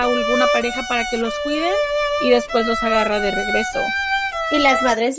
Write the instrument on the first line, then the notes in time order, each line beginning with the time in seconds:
violin
0.02 D5
0.61 F#5
1.24 D5
2.49 E5
3.11 F#5
3.73 G5
4.32 E5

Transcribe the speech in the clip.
a alguna pareja para que los cuiden y después los agarra de regreso. Y las madres